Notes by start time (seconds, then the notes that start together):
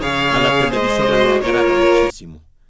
0.00 C#3 G#4 C#5 F5
0.70 G#3 C5 D#5
1.08 F#4
1.41 A#3 F4 A#4 C#5